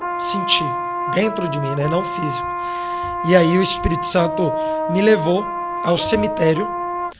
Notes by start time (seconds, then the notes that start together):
0.00 F4
1.20 E4
1.81 F4
4.15 D#4
5.35 F4
5.96 D#4
6.54 F4